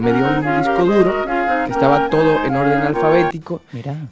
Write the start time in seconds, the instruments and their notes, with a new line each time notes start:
0.00 bassoon A#3, clarinet C#4, oboe A#4, flute F#5
0.22 bassoon C4, clarinet D#4
0.40 bassoon C#4, clarinet F4, oboe G#4, flute F5
0.64 clarinet G4, oboe A#4
0.83 bassoon G#3, clarinet G#4, oboe C5, flute D#5
1.04 clarinet F#4, oboe A#4
1.23 bassoon C#4, clarinet F4, oboe G#4, flute F5
1.47 bassoon C4, clarinet D#4
1.68 bassoon A#3, clarinet C#4, oboe A#4, flute G5
2.08 bassoon G#3, clarinet D#4, oboe C5, flute G#5
2.48 bassoon C#4, clarinet C#4, oboe G#4, flute F5
2.73 clarinet D#4
2.91 bassoon A#3, clarinet F4, oboe C#5, flute G5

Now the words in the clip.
Me dio un disco duro que estaba todo en orden alfabético, Mirá.